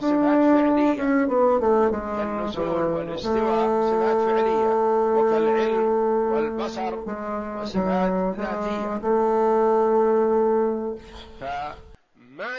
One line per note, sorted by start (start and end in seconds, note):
0.00 0.96 D4
0.96 1.28 C#4
1.28 1.59 B3
1.59 1.90 A3
1.90 2.53 G#3
2.53 3.18 E3
3.22 7.05 A3
7.05 7.70 G#3
7.74 8.36 F#3
8.36 9.00 G#3
9.01 10.95 A3